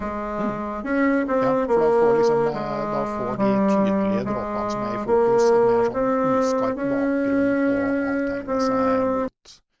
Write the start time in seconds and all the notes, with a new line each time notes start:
0.00 G#3
0.83 C#4
1.27 C4
1.67 A#3
2.54 G#3
3.36 G3
4.25 G#3
5.06 A#3
5.93 C4
6.75 C#4
8.46 C4